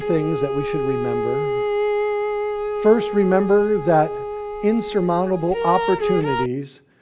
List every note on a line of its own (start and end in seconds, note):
0.00 5.51 G#4
5.52 6.00 A#4
6.00 6.23 G#4
6.23 6.46 A#4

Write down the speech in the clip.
things that we should remember. First, remember that insurmountable opportunities